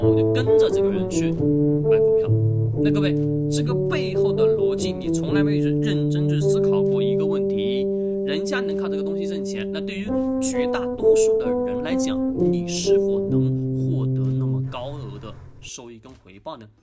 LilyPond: \new Staff \with { instrumentName = "tuba" } { \time 4/4 \tempo 4 = 131 a,4 a8 g8 fis8 e8 d4 | a4 a,4 d2 | fis4 g8 a8 g8 fis8 e8 d8~ | d2 g2~ |
g1~ | g2 c'4 b4 | a4 b4 c'4 f4 | g4 c2. | }